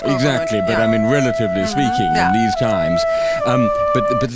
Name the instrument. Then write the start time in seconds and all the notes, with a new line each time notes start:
flute
0.00 E5
1.69 F#5
2.55 E5
3.39 D5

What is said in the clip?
exactly. But yeah. Mm-hmm. I mean, relatively speaking, Yeah. in these times. Um, but but